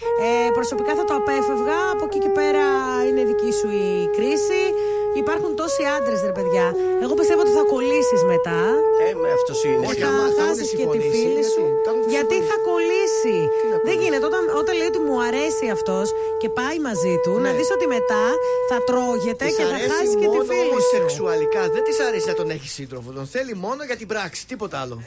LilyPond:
\new Staff \with { instrumentName = "horn" } { \time 4/4 \tempo 4 = 85 ais'4 gis'2 g'4 | gis'1 | cis''4 b'8 fis'8 gis'4 b'4 | a'4 b'8 a'8 gis'4 a'4~ |
a'1~ | a'1 | b'2.~ b'8 a'8 | gis'4 b'4 a'2 | }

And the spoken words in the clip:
Ε, προσωπικά θα το απέφευγα. Από εκεί και πέρα είναι δική σου η κρίση. Υπάρχουν τόσοι άντρες, ρε παιδιά. Εγώ πιστεύω ότι θα κολλήσεις μετά. Ε, με αυτό είναι. Και Όχι, θα άμα τα έχουν χάσεις και τη συμφωνήσει, φίλη γιατί; σου. Τα έχουν Γιατί συμφωνήσει. θα κολλήσει. Τι να Δεν κολλήσει. γίνεται. Όταν, όταν λέει ότι μου αρέσει αυτός και πάει μαζί του, Ναι. να δεις ότι μετά θα τρώγεται Της και θα αρέσει χάσει και τη μόνο φίλη όμως σου. σεξουαλικά. Δεν της αρέσει να τον έχει σύντροφο. Τον θέλει μόνο για την πράξη, τίποτα άλλο.